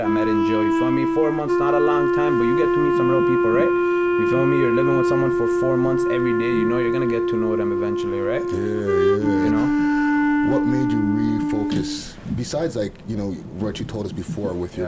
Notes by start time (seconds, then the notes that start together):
0.00 E4
1.44 F4
8.84 G4
9.18 D4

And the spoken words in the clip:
I met in jail. You feel me? Four months, not a long time, but you get to meet some real people, right? You feel me? You're living with someone for four months every day. You know, you're gonna get to know them eventually, right? Yeah, yeah. You know. What made you refocus besides like you know what you told us before with your